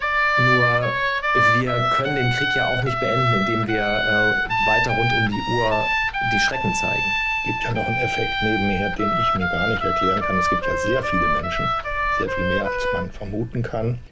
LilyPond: \new Staff \with { instrumentName = "oboe" } { \time 4/4 \tempo 4 = 147 d''2 cis''4 d''4 | e''4 fis''2 e''4~ | e''4 fis''2 a''4 | g''4 ais''4 a''4 g''4 |
a''2. g''4~ | g''2 e''4 f''4 | e''4 d''4 c''4 d''4 | e''4 d''4 c''4 b'4 | }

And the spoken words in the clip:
Nur wir können den Krieg ja auch nicht beenden, indem wir äh, weiter rund um die Uhr die Schrecken zeigen. Gibt ja noch einen Effekt nebenher, den ich mir gar nicht erklären kann. Es gibt ja sehr viele Menschen, sehr viel mehr als man vermuten kann,